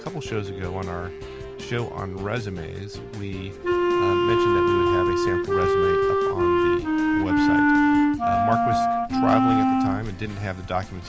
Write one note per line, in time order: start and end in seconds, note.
0.00 3.63 G4
3.63 5.45 F4
5.46 6.35 G4
6.35 6.80 F4
6.80 7.26 D#4
7.26 8.17 D4
8.17 9.08 A#3
9.08 9.99 C4